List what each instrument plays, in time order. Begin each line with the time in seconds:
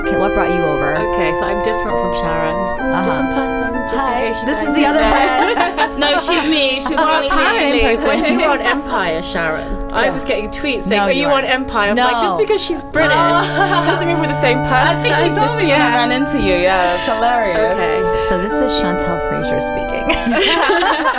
0.00 tuba E4, trombone G4, horn C5, trumpet G5
0.92 trombone F4, tuba F4, trumpet A5
1.86 tuba A#3, horn D5, trumpet A#5
2.78 tuba C4, trombone E4, horn C5, trumpet G5
3.25 horn A#4
3.72 tuba C#4, horn A4, trumpet A5
4.63 trombone D4, tuba D4, trumpet F5
5.55 tuba A3, trombone C#4, trumpet E5
12.95 tuba D3, trombone D4, trumpet F#5
15.73 tuba D4
16.19 trumpet G5
16.63 tuba C#4, trombone E4, trumpet A5
17.56 tuba A3, trombone A4, horn C#5
18.48 tuba D4, horn D5, trumpet F#5
18.96 tuba C#4
19.40 tuba B3, trombone D4, trumpet G5
19.85 trombone E4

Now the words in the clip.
what brought you over? okay, so I'm different from Sharon. Uh-huh. Different person, just Hi, in case you this guys is the other know. Brett. no she's me she's really me Apparently, when you were on Empire, Sharon, I was getting tweets saying, No, "Are you you on. Empire?" I'm No. like, just because she's British doesn't mean we're the same person. I think you told me when I ran into you yeah that's hilarious Okay. So this is Chantelle Fraser speaking.